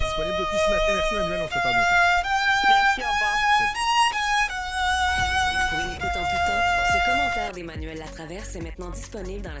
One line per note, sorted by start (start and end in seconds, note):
0.00 1.50 D#5
1.50 2.23 F5
2.23 2.98 G5
3.00 3.74 G#5
3.74 4.12 A#5
4.12 4.49 G#5
4.49 5.99 F#5
5.99 7.49 F5